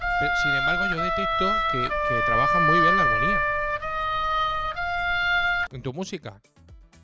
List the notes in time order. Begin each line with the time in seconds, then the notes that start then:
0.00 F5
0.97 E5
1.89 D5
3.81 D#5
4.75 F5